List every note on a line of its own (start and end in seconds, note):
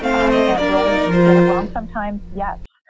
0.00 0.54 A3
0.00 0.55 C4
0.00 0.57 C5
0.00 0.29 F5
0.30 0.57 D#5
0.57 1.06 A#3
0.57 0.84 D4
0.57 1.64 A#4
0.57 1.10 D5
0.84 1.11 D#4
1.06 1.59 F3
1.06 1.65 C5
1.12 1.66 F4